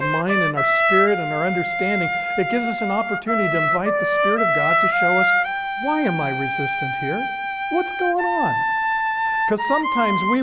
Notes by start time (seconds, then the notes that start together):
0.00 C5
0.28 D5
0.56 E5
1.07 F5
3.26 E5
3.85 D5
4.37 E5
4.91 F5
5.44 G5
8.17 A5
9.57 A#5
9.83 C6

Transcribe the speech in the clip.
mind and our spirit and our understanding. It gives us an opportunity to invite the Spirit of God to show us why am I resistant here? What's going on? Because sometimes we